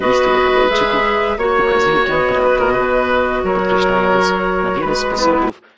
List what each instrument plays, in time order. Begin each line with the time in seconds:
0.00 bassoon B3, clarinet F#4, oboe B4, flute D#5
0.68 bassoon G#3, clarinet G#4, flute E5
1.37 bassoon A#3, clarinet F#4, flute C#5, oboe C#5
2.09 bassoon B3, flute D#5
2.42 oboe B4
2.59 oboe A#4
2.72 bassoon B2, oboe B4
3.43 bassoon F#3, oboe A#4, flute C#5
4.80 bassoon G#3, oboe B4, flute B4
5.15 oboe B3, clarinet E4